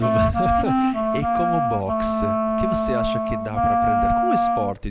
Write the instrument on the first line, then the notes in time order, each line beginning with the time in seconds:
clarinet
0.00 A3
0.33 A#3
0.63 C4
0.93 A3
1.20 A#3
1.85 A3
3.52 A#3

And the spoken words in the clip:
uma. e com o boxe, o que você acha que dá para aprender com o esporte